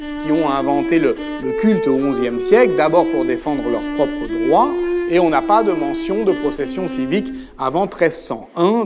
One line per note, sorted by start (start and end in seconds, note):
0.00 0.57 D4
0.58 1.15 E4
1.17 1.42 D4
1.42 1.99 A4
2.01 2.29 G4
2.30 2.83 F#4
2.83 3.40 E4
3.45 4.29 D4
4.29 4.56 E4
4.56 5.13 F4
5.16 6.27 E4
6.27 6.56 D4
6.59 7.44 C4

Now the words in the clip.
qui ont inventé le, culte au XIe siècle, d'abord pour défendre leurs propres droits, et on n'a pas de mention de procession civique avant 1301,